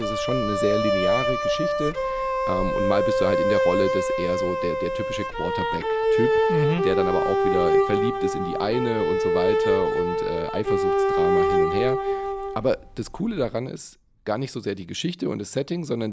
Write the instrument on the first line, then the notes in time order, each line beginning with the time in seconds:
violin
0.00 D5
1.94 C5
5.32 A#4
5.82 A4
6.77 G4
8.71 A4
10.63 G4